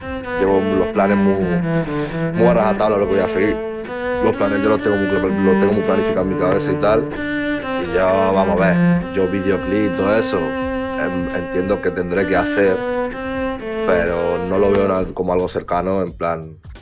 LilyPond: \new Staff \with { instrumentName = "cello" } { \time 4/4 \tempo 4 = 128 c'8 b8 a4 g4 f8 e8 | d8 e8 f8 g8 a2~ | a16 b4 cis'4 d'4 g8.~ | g16 a4 d2 d'8.~ |
d'16 c'8 ais8 a8 g8 f4 c'8.~ | c'1~ | c'2 d'4 b4 | c'4 a4 ais4 a4 | }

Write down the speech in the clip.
llevo los planes muy, muy a rajatabla lo que voy a seguir. Los planes yo los tengo muy, los tengo muy planificados en mi cabeza y tal. Y yo, vamos a ver, yo videoclip y todo eso, em, entiendo que tendré que hacer, pero no lo veo como algo cercano, en plan,